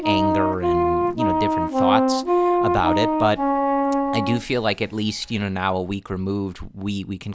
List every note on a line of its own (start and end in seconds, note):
0.00 0.55 D#4
0.57 1.12 F4
1.14 1.69 D#4
1.69 2.23 C4
2.23 2.78 F4
2.79 3.33 D#4
3.33 4.43 C#4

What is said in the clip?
anger and you know different thoughts about it. But I do feel like at least you know now a week removed, we we can